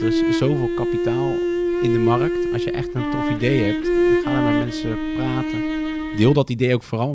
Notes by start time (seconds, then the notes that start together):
0.00 E4
0.42 F4
2.97 D4
3.40 D#4
3.83 F4
4.23 D4
4.66 D#4